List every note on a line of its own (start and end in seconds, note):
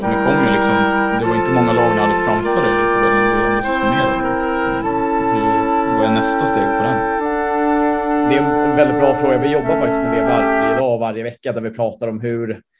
0.00 1.20 G3
0.00 1.21 E4
0.00 1.22 A#4
0.00 1.21 G5
1.21 2.42 F3
1.21 3.61 F4
1.21 2.42 A4
1.21 2.41 A5
2.42 3.62 A#3
2.42 3.62 D5
2.42 4.82 G5
3.62 4.83 C4
3.62 7.22 E4
3.62 4.22 C5
4.23 4.83 A#4
4.82 7.18 C#4
4.82 10.23 A4
4.82 6.01 A5
6.01 7.21 G5
7.18 8.38 D4
7.18 9.62 F#5
7.26 9.60 D4
8.41 9.60 D3
9.60 10.80 A3
9.60 10.80 C#4
9.60 10.81 E5
10.24 10.81 G4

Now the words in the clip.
För ni kom ju liksom, det var inte många lag ni hade framför er i tabellen, vi ändå summerade dem. Eh, hur, vad är nästa steg på den? Det är en väldigt bra fråga. Vi jobbar faktiskt med det varje dag och varje vecka där vi pratar om hur,